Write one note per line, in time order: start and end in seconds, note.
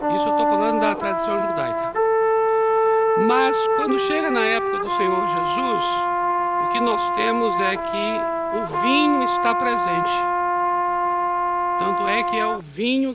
0.00 0.97 D4
1.00 1.94 E4
1.94 3.87 A4
3.87 4.84 G4
4.85 7.74 F4
7.74 8.71 E4
8.72 12.59 F4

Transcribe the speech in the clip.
Isso eu estou falando da tradição judaica. Mas quando chega na época do Senhor Jesus, o que nós temos é que o vinho está presente. Tanto é que é o vinho